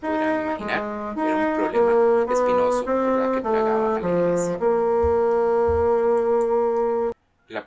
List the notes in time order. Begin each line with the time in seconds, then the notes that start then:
0.02 D#4
0.59 G#3
1.15 D#4
1.72 A#3
2.26 B3
2.85 C4
3.43 A3
4.01 F3
4.59 A#3